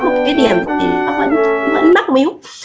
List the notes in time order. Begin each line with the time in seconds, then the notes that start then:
0.00 B3 D4 G5
0.31 A3 C#4 E4
0.66 D4 F#4 F#5
1.15 G4
1.28 A3 C#4 A4 E5
1.61 G4